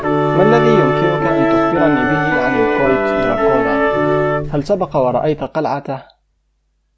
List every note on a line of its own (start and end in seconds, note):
0.00 1.19 D3
0.00 1.20 F#4
0.00 2.30 A4
0.00 1.22 D5
1.19 1.72 C#4
1.19 1.73 E4
1.19 1.74 E5
1.74 2.02 D4
1.74 3.36 D4
1.74 2.81 F#5
2.04 2.29 C#4
2.29 2.53 B3
2.29 3.36 B4
2.53 2.80 A3
2.82 3.36 G3
2.82 3.63 E5
3.36 3.92 A3
3.36 3.90 C#4
3.36 4.44 A4
3.63 4.43 D5
3.90 4.47 D3
3.90 4.44 F#4